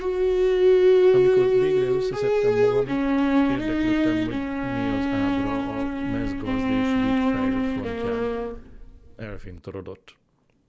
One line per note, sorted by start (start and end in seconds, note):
0.00 2.12 F#4
2.12 2.84 G#4
2.87 3.58 C#4
3.58 4.29 D#4
4.30 6.44 C#4
6.44 7.83 C4
7.83 8.55 A#3